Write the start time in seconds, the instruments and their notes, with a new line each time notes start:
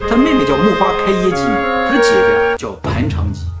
0.00 bassoon G#3, clarinet G#4, oboe C5, flute D#5
1.30 bassoon C#4, oboe C#5, flute F5
1.61 bassoon C4
1.92 bassoon A#3, clarinet A#4, flute G5